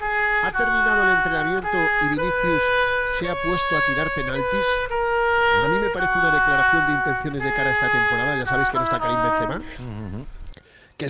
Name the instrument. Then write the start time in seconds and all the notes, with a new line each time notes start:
oboe
0.00 G#4
0.53 F#4
1.63 G#4
2.17 B4
3.23 C#5
4.34 B4
4.89 A#4
5.97 F#4
7.39 G#4
8.45 F#4
8.73 E4
8.98 D#4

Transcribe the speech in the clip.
ha terminado el entrenamiento y Vinicius se ha puesto a tirar penaltis. A mí me parece una declaración de intenciones de cara a esta temporada. Ya sabéis que no está Karim Benzema, que